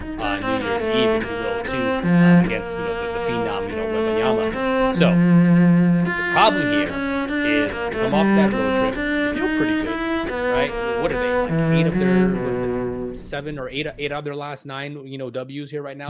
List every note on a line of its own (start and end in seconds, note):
0.00 0.18 D#4
0.21 0.41 D4
0.41 0.61 C4
0.61 0.80 A#3
0.80 1.21 A3
1.23 1.64 A#3
1.67 2.03 C4
2.03 2.44 F3
2.47 3.70 A#3
3.70 4.53 A3
4.53 4.94 C4
4.94 6.05 F3
6.05 6.46 F4
6.46 6.87 D4
6.89 7.28 C#4
7.28 7.69 D4
7.71 7.92 A#3
7.93 8.11 A3
8.11 8.51 G3
8.51 8.93 C4
8.95 9.34 D4
9.34 9.86 D#4
9.86 10.27 E4
10.29 10.68 B3
10.68 11.09 A#3
11.12 11.48 B3
11.48 11.90 E3
11.94 12.33 F#3
12.33 13.15 B2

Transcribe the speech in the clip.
uh, New Year's Eve, if you will, too, um, against you know the the phenom, you know Wembanyama. So the problem here is you come off of that road trip, you feel pretty good, right? Well, what are they like? Eight of their what is it? Seven or eight eight of their last nine, you know, W's here right now.